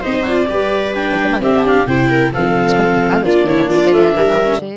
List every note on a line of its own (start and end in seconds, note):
0.00 0.49 C4
0.00 0.25 D#4
0.00 0.46 C5
0.00 0.25 D#5
0.26 0.47 F4
0.26 0.94 D5
0.47 1.39 G3
0.47 0.93 G4
0.47 1.41 B4
0.94 1.40 D4
0.94 1.40 G5
1.39 1.84 C4
1.39 1.64 C4
1.39 1.87 G4
1.39 1.65 E5
1.64 1.87 D4
1.64 1.86 F5
1.86 2.32 C3
1.86 2.33 E4
1.86 2.09 C5
1.86 2.31 G5
2.09 2.32 A#4
2.33 3.23 F3
2.33 3.24 C4
2.33 3.24 A4
2.33 3.25 F5
3.23 3.91 A#3
3.23 4.38 D4
3.23 3.47 F4
3.23 3.47 D5
3.47 3.69 E4
3.47 3.68 C#5
3.68 4.14 F4
3.68 3.91 D5
3.91 4.14 A3
3.91 4.59 E5
4.15 4.59 G3
4.15 4.59 A#4
4.43 4.59 C#4